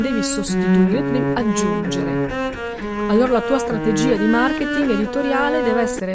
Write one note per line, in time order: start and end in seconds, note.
0.00 0.46 C#4
0.48 0.92 F#3
0.92 1.38 C#3
1.38 1.84 G#3
1.86 2.30 C#3
2.30 2.53 C4
2.54 2.77 A#3
2.80 3.26 G#3
3.27 3.70 A#3
3.70 4.16 D#3
4.16 4.62 D#4
4.62 4.85 D4
4.85 5.04 C#4
5.04 5.96 B3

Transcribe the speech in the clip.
devi sostituire, tu devi aggiungere. Allora la tua strategia di marketing editoriale deve essere